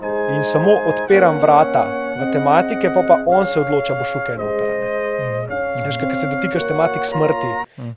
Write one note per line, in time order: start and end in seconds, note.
0.00 1.09 G#3
0.00 1.09 D#4
0.00 1.09 C5
0.00 1.08 G#5
1.08 2.17 A#3
1.08 2.19 C#4
1.08 2.18 C#5
1.08 3.26 F#5
2.17 3.27 C4
2.17 6.54 G#4
2.17 3.27 D#5
3.28 4.37 C#4
3.28 4.36 C#5
3.28 4.37 F5
4.36 5.48 G#3
4.36 5.45 C5
4.36 5.47 D#5
5.46 5.98 C#4
5.46 7.64 C#5
5.46 6.55 F5
5.98 6.53 C4
6.54 7.65 A#3
6.54 7.08 F#4
6.54 7.10 F#5
7.11 7.65 F4
7.11 7.65 A#5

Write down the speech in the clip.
in samo odpiram vrata v tematike, pa, pa on se odloča, bo šukaj notrane. Mm. Veš, ker se dotikaš tematik smrti, Mhm.